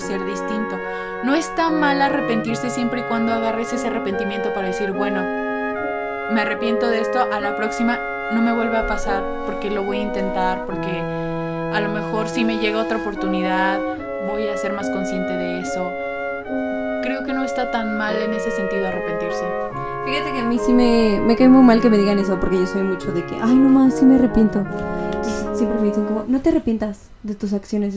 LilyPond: <<
  \new Staff \with { instrumentName = "trumpet" } { \time 4/4 \tempo 4 = 73 cis''2 dis''4 f''4~ | f''4 g''4 gis''4 f''4 | dis''4 f''2 fis''4~ | fis''4 gis''2. |
fis''4 e''4 fis''4 f''4 | fis''4 f''4 dis''2 | cis''4 c''4 cis''4 ais'4 | gis'4 fis'4 f'4 dis'4 | }
  \new Staff \with { instrumentName = "horn" } { \time 4/4 ais'2 c''4 cis''4~ | cis''2 dis''4. cis''8 | c''4 cis''2. | b'1 |
c''4 cis''4 dis''4 cis''4 | dis''4 cis''2 c''4 | gis'2. fis'4 | f'4 dis'4 cis'2 | }
  \new Staff \with { instrumentName = "trombone" } { \time 4/4 cis'4 fis'2 gis'4~ | gis'4 ais'4 gis'2~ | gis'2. cis'4 | dis'4 e'2. |
fis'4 gis'2.~ | gis'2 ais'4 gis'8 fis'8 | f'4 dis'4 cis'2~ | cis'8 c'8 ais8 gis16 fis16 gis2 | }
  \new Staff \with { instrumentName = "tuba" } { \time 4/4 fis2 f8 dis8 cis4 | cis'8 c'8 ais4 c'4 cis'4 | gis4 cis'4. b8 ais4 | b4 e2 e'4 |
dis'4 cis'4 c'4 cis'4 | c'4 cis'4 fis4 gis4 | cis4 gis4 f4 fis4 | cis4 dis4 f8 fis8 gis4 | }
>>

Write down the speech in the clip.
ser distinto. No está mal arrepentirse siempre y cuando agarres ese arrepentimiento para decir, bueno, me arrepiento de esto, a la próxima no me vuelve a pasar porque lo voy a intentar, porque a lo mejor si me llega otra oportunidad, voy a ser más consciente de eso. Creo que no está tan mal en ese sentido arrepentirse. Fíjate que a mí sí me, me cae muy mal que me digan eso, porque yo soy mucho de que, ay, no más, sí me arrepiento. Entonces siempre me dicen como, no te arrepientas de tus acciones.